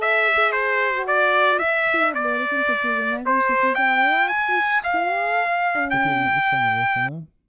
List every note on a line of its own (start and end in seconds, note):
0.01 0.52 E5
0.52 1.05 C5
1.07 1.59 D5
1.59 2.12 E5
2.14 3.21 D5
3.25 3.75 C5
3.75 4.28 G5
4.28 4.81 G#5
4.83 5.90 F5
5.90 7.09 G5